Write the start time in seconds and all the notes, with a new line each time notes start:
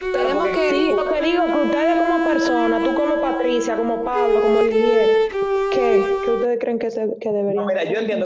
0.01 F#4
1.18 E4
4.13 G#4
4.71 A4
5.32 G4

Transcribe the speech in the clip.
tenemos porque que... Sí, lo que digo que ustedes como personas, tú como Patricia, como Pablo, como Lilie, ¿qué? ¿Qué ustedes creen que, se, que deberían No, mira, yo entiendo.